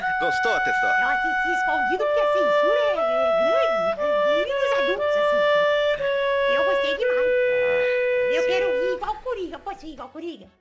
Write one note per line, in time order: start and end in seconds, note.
0.00 1.98 F#5
1.98 2.95 D5
2.95 3.95 E5
3.96 4.46 D5
4.47 4.97 C#5
4.97 5.97 D5
5.98 6.98 C#5
6.99 8.99 B4